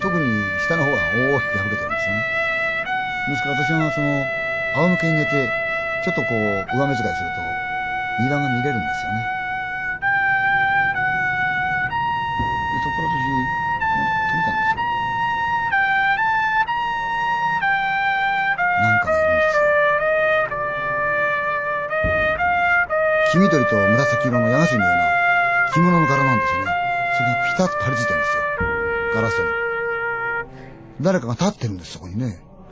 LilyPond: \new Staff \with { instrumentName = "trumpet" } { \time 4/4 \tempo 4 = 63 d''2 e''4 fis''4 | e''2. fis''4~ | fis''2~ fis''8 g''4 fis''8~ | fis''8 ais''2 a''4 ais''8~ |
ais''8 g''8 a''8 ais''4 g''4 f''8 | dis''8 d''8 dis''8 d''4. dis''8 f''8 | dis''8 d''4 dis''8 f''4 c''4 | f''4 d''4 ais'2 | }